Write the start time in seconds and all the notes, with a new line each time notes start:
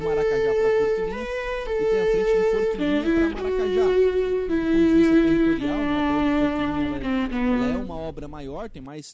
0.00 A4
1.11 B4
1.66 A4
2.78 D4
3.04 E4
3.38 F#4
4.48 E4
5.60 D4
7.02 C4
7.30 B3